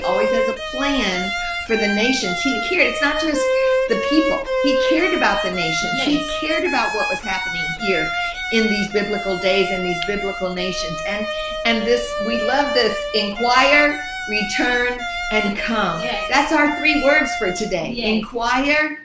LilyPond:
\new Staff \with { instrumentName = "violin" } { \time 4/4 \tempo 4 = 108 c''4 dis''4 f''4 g''4 | f''4 dis''4 c''4 cis''4 | c''4 dis''4 f''4 dis''4 | gis''4 fis''4 f''4 fis''4 |
f''2. dis''4~ | dis''4 d''2. | f''4 fis''2 f''4 | dis''2 f''2 | }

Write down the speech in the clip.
always has a plan for the nations. He cared. It's not just the people. He cared about the nations. He cared about what was happening here in these biblical days and these biblical nations. And and this we love this inquire, return, and come. Yes. That's our three words for today. Yes. Inquire,